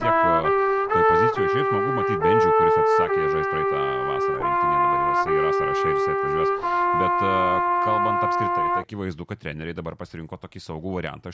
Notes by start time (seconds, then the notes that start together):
0.01 E4
0.43 G4
0.89 A4
1.35 G4
2.20 A4
3.07 G4
4.41 F4
5.26 G4
6.62 F4